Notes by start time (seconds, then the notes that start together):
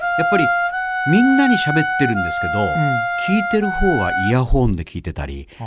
0.00 F5
0.70 F#5
2.14 F5
3.60 F#5